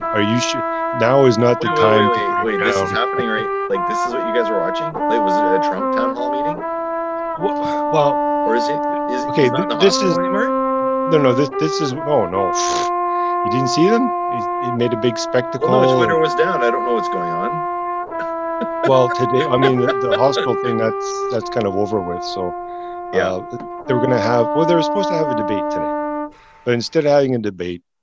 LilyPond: \new Staff \with { instrumentName = "trombone" } { \time 4/4 \tempo 4 = 73 e'2 f'4 g'4~ | g'8 f'8 e'4 d'4 c'8 d'8 | e'4 d'2. | c'2 g'8 e'8 f'4~ |
f'2 e'4 f'4~ | f'2 e'4 f'4 | g'2 f'2~ | f'4 d'2. | }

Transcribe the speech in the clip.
Are you sure now is not the Wait, time wait, wait, wait, wait. This down? is happening right? Like this is what you guys were watching? Like was it a Trump town hall meeting? Well, well, Or is it is Okay, he's not in the th- this is- anymore? no, no. This this is no, no. You didn't see them? He, he made a big spectacle. Well no, Twitter was down. I don't know what's going on. well today i mean the, the hospital thing that's that's kind of over with so Yeah. uh, they were going to have well they were supposed to have a debate today but instead of having a debate